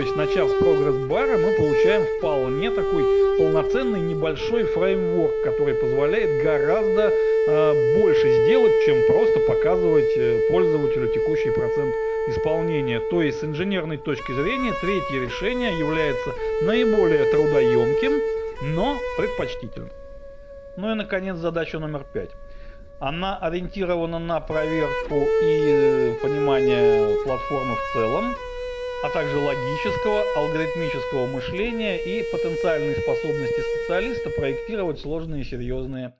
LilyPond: \new Staff \with { instrumentName = "viola" } { \time 4/4 \tempo 4 = 55 g'4 a'4 g'2 | a'1~ | a'1~ | a'4 cis''4 b'4 a'4~ |
a'4 b'4 cis''2~ | cis''2~ cis''8 b'8 a'4 | gis'4 cis''4 b'2~ | b'4 ais'2. | }